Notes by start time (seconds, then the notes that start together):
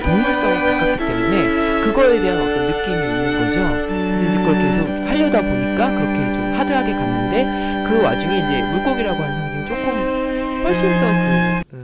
0.00 B3 D4 B4 G5
0.98 C#4 E4 A4 E5
1.96 D4 F#5
3.88 F#3 A5
4.84 G3 B4 G5
9.68 C4 D#4 C5
10.67 F3 G#5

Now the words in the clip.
동물성에 가깝기 때문에 그거에 대한 어떤 느낌이 있는 거죠. 그래서 이제 그걸 계속 하려다 보니까 그렇게 좀 하드하게 갔는데 그 와중에 이제 물고기라고 하는 상징은 조금 훨씬 더그